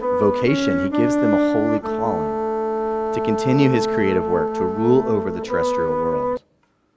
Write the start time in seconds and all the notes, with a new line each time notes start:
0.00 B3
0.44 C#4
0.90 D4
1.82 A3
5.47 B3